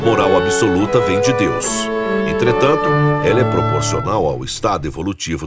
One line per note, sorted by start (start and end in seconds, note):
0.00 0.82 F#3
0.00 0.82 C#4
0.00 0.81 A4
0.00 0.79 F#5
0.79 1.63 G#3
0.79 1.65 B3
0.79 1.63 B4
0.79 1.19 E5
1.23 1.63 D5
1.63 2.03 A3
1.63 2.43 E4
1.63 4.06 A4
1.63 2.44 C#5
2.03 2.43 G3
2.43 2.85 F#3
2.43 4.06 D4
2.43 3.26 D5
2.87 3.27 D3
3.27 4.08 A2
3.27 4.08 E5